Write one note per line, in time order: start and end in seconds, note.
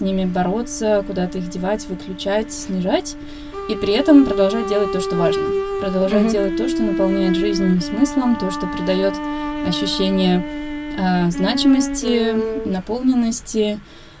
0.00 3.52 D4
3.52 6.35 G4
6.36 7.77 E4
7.78 11.31 D4
11.33 12.01 C#4
12.01 12.72 A3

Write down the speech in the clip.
ними бороться, куда-то их девать, выключать, снижать, и при этом продолжать делать то, что важно. Продолжать Мгм. делать то, что наполняет жизнь смыслом, то, что придает ощущение а, значимости, наполненности,